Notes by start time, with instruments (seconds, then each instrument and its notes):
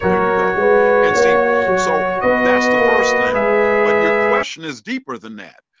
0.00 tuba F#3, trombone F#4, horn A#4, trumpet C#5
0.55 tuba G#3, horn B4
1.12 tuba A#3, horn C#5
1.66 tuba F#3
2.20 tuba B3, horn B4, trumpet D#5
2.77 tuba A#3
3.33 tuba G#3, trombone G#4, trumpet E5